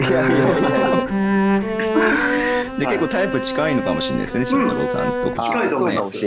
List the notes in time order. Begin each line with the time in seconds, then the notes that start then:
0.01 C3
0.52 C4
1.09 G3
1.61 A3
2.14 B3
2.65 C4
4.29 B3